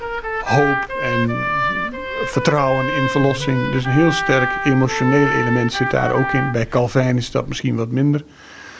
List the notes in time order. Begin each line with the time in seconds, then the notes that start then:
0.00 A#4
0.22 A4
0.45 G4
0.89 C5
1.28 D5
1.92 C5
2.33 B4
2.56 C5
3.39 B4
3.83 G4
4.86 A4
5.72 G4
5.94 F#4
6.13 G4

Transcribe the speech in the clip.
hoop en vertrouwen in verlossing. Dus een heel sterk emotioneel element zit daar ook in. Bij Calvijn is dat misschien wat minder.